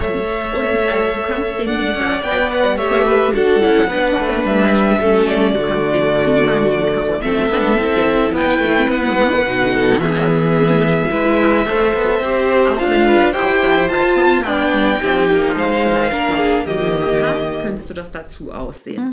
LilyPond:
<<
  \new Staff \with { instrumentName = "violin" } { \time 4/4 \tempo 4 = 108 e''2. fis''4 | g''8 fis''8 e''4 fis''2 | e''4. d''2~ d''8~ | d''4 e''2 g''4 |
fis''2 e''2~ | e''2. f''4 | g''4 a''4 g''2 | f''2 dis''2 | }
  \new Staff \with { instrumentName = "violin" } { \time 4/4 cis''2. d''4~ | d''4 cis''8 b'8 a'4 b'4~ | b'4 a'4 fis'2~ | fis'4 a'2 b'4~ |
b'4. a'8 gis'2 | b'4 c''2~ c''8 b'8 | c''2 d''4 g'4 | c''4 ais'8 gis'8 g'2 | }
  \new Staff \with { instrumentName = "viola" } { \time 4/4 a'1 | b'4 g'4 fis'8 e'8 d'4~ | d'4 cis'4 a2~ | a4 c'8 d'8 e'2~ |
e'4 dis'4 b2 | e'4 a'4 g'4 f'4 | g'4 f'4 d'4 dis'4~ | dis'4 d'4 ais2 | }
  \new Staff \with { instrumentName = "cello" } { \time 4/4 a2. d'8 cis'8 | b4 a4 d'8 cis'8 b8 a8 | g4 a4 d2~ | d4 a8 b8 c'4 b8 a8 |
b4 b,4 e2 | gis4 a8 b8 c'4 d'4 | e'4 f'4 b4 c'8 ais8 | gis4 ais4 dis2 | }
>>